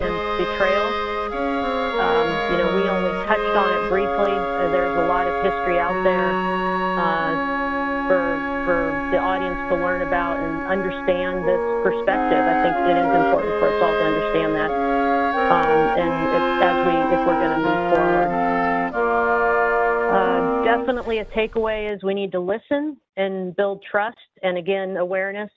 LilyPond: <<
  \new Staff \with { instrumentName = "flute" } { \time 4/4 \tempo 4 = 92 dis''2 f''2 | dis''2 f''2~ | f''4 ais''2 gis''4~ | gis''1~ |
gis''2~ gis''8 fis''4 f''8~ | f''8 dis''2 f''4 g''8~ | g''8 gis''4 g''4. f''4~ | f''4 d''2. | }
  \new Staff \with { instrumentName = "oboe" } { \time 4/4 c''2 cis''2~ | cis''4 c''4 cis''2~ | cis''1~ | cis''1~ |
cis''2~ cis''8 gis'4. | ais'8 c''2 cis''4.~ | cis''8 c''2 ais'4 g'8 | a'4 f'2. | }
  \new Staff \with { instrumentName = "clarinet" } { \time 4/4 gis'2. ais'4~ | ais'4 gis'2.~ | gis'4 fis'2 f'4~ | f'1~ |
f'2~ f'8 dis'4 f'8 | g'8 gis'2. ais'8~ | ais'8 e'8 f'4 e'4 f'4 | c'4 ais2 c'4 | }
  \new Staff \with { instrumentName = "bassoon" } { \time 4/4 gis2 cis'8 c'8 ais8 gis8 | fis4 gis4 cis2~ | cis4 fis2 cis'4~ | cis'1~ |
cis'4. ais4 c'4 cis'8~ | cis'8 gis2 cis'4 c'8 | ais8 c'2~ c'8 f4~ | f4 ais2. | }
>>